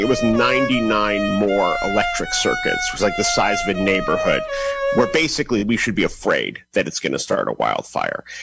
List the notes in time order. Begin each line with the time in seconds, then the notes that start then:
0.00 D#5
0.35 C#5
0.71 D#5
1.48 F5
2.22 F#5
3.00 F5
3.73 D#5
4.48 C#5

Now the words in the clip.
It was 99 more electric circuits, which was like the size of a neighborhood, where basically we should be afraid that it's going to start a wildfire.